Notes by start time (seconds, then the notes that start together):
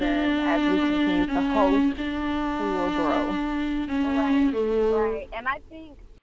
0.00 D4
1.28 C#4
1.97 D4
3.88 C#4
4.52 A3